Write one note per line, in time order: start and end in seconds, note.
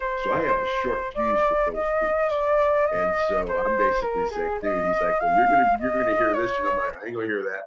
0.00 1.14 C5
1.14 1.72 D5
1.73 2.29 D#5
2.29 2.86 D5
2.86 3.44 D#5
3.48 4.01 C5
4.01 4.30 A#4
4.30 4.59 G#4
4.62 5.19 D#5
5.19 5.77 F5
5.79 6.33 D#5
6.33 6.91 C#5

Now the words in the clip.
So I have a short fuse with those dudes. And so I'm basically saying, dude, he's like, well, you're gonna you're gonna hear this, and I'm like, I ain't gonna hear that.